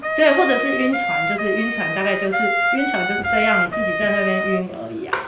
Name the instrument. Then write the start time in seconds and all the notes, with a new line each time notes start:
trumpet
0.01 D#5
0.92 F5
1.37 D#5
2.31 F5
2.77 F#5
3.23 F5
3.71 D#5